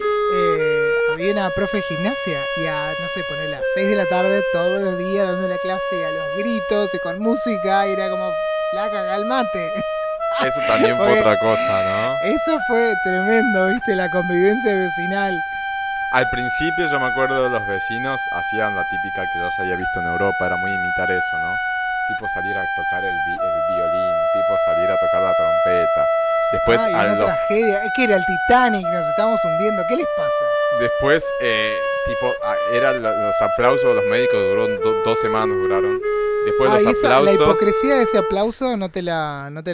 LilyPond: \new Staff \with { instrumentName = "clarinet" } { \time 4/4 \tempo 4 = 50 gis'8 ais'8 cis''2 c''4 | cis''2 dis''2~ | dis''8 e''2 fis''4 g''8~ | g''4. fis''4 g''4.~ |
g''8 fis''2 g''4 e''8~ | e''2. fis''4 | e''4 d''4 cis''4 d''8 e''8 | b'4 a'8 fis'8 gis'4 a'4 | }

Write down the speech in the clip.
eh, había una profe de gimnasia y a, no sé, ponerle a las 6 de la tarde todos los días dando la clase y a los gritos y con música y era como, flaca, calmate. Eso también fue otra cosa, ¿no? Eso fue tremendo, viste, la convivencia vecinal. Al principio yo me acuerdo los vecinos hacían la típica que ya se había visto en Europa, era muy imitar eso, ¿no? Tipo salir a tocar el, vi- el violín, tipo salir a tocar la trompeta. Después, Ay, a una los- tragedia. Es que era el Titanic, nos estamos hundiendo. ¿Qué les pasa? después eh, tipo, eran lo- los aplausos de los médicos, duró do- dos semanas duraron. Después Ay, los esa- la aplausos, hipocresía de ese aplauso no te la, no te